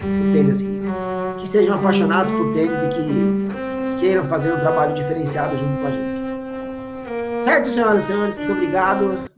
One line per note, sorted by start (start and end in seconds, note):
0.00 0.87 G3
0.87 1.75 F#3
1.77 2.21 G3
2.21 2.65 A3
2.65 3.08 B3
3.08 3.52 G3
3.52 4.39 C4
4.39 5.27 B3
5.32 7.05 C4
7.05 7.94 A#3
7.94 8.37 D#4
8.37 8.81 D4
8.82 9.26 C4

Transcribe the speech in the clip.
o tênis, assim, que sejam apaixonados por tênis e que queiram fazer um trabalho diferenciado junto com a gente. Certo, senhoras e senhores? Muito obrigado.